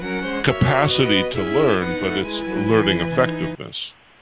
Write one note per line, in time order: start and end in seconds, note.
0.00 0.22 F#3
0.00 0.43 C#4
0.00 0.21 A#4
0.00 0.45 F#5
0.21 0.45 G#3
0.21 0.44 C5
0.43 0.87 A#3
0.43 1.33 F#4
0.43 0.91 C#5
0.43 0.87 E5
0.87 1.32 B3
0.87 1.33 B4
0.87 1.32 D#5
1.33 1.79 C#4
1.33 1.79 E4
1.33 1.77 G#4
1.33 1.79 E5
1.79 2.01 B3
1.79 2.23 D#4
1.79 3.55 B4
1.79 2.23 F#5
2.02 2.23 A3
2.23 2.45 G#3
2.23 3.13 E4
2.23 3.55 G#5
2.46 2.68 F#3
2.69 3.55 E3
3.13 3.55 D#4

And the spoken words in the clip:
capacity to learn, but it's learning effectiveness.